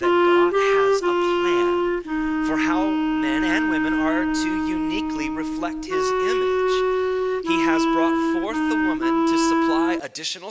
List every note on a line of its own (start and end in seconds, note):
0.01 0.51 F4
0.51 1.00 G4
1.00 2.03 F4
2.04 5.88 D#4
5.88 7.41 F#4
7.43 8.45 E4
8.48 8.98 D#4
8.98 10.00 E4